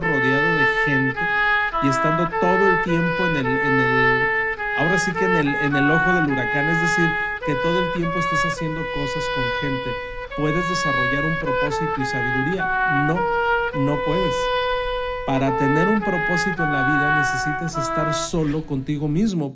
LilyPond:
\new Staff \with { instrumentName = "oboe" } { \time 4/4 \tempo 4 = 105 a'2 gis'4 e'4 | a'4 b'4 a'2 | gis'4 a'8 gis'8 fis'4 gis'4~ | gis'4 b'4 cis''4 b'4~ |
b'2 cis''2 | b'8 a'8 gis'4 fis'4 ais'4 | b'2. a'4 | gis'4 fis'2 e'4 | }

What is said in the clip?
rodeado de gente y estando todo el tiempo en el, en el Ahora sí que en el, en el ojo del huracán, es decir, que todo el tiempo estés haciendo cosas con gente. ¿Puedes desarrollar un propósito y sabiduría? No, no puedes. Para tener un propósito en la vida necesitas estar solo contigo mismo.